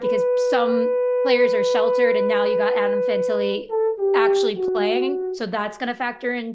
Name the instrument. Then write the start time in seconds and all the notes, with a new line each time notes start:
horn
0.00 B4
3.69 A4
3.98 G4
4.55 F#4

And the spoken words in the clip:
because some players are sheltered and now you got Adam Fantilli actually playing. So that's going to factor in